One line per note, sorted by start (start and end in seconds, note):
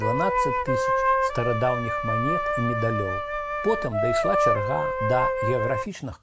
0.00 0.65 B4
0.66 1.29 C5
1.29 3.90 D5
3.91 4.23 E5
4.23 4.55 D5
4.55 5.85 C5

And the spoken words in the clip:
12 тысяч старадаўніх манет і медалёў. Потым дайшла чарга да геаграфічных